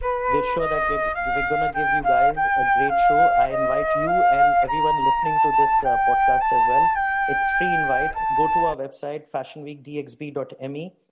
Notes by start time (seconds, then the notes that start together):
0.01 B4
0.58 D#5
1.14 F5
1.73 G5
2.03 F5
2.36 G5
2.89 F5
3.50 D#5
4.06 F5
4.67 A#5
5.24 A5
5.84 G5
6.40 A5
6.95 G5
8.14 A5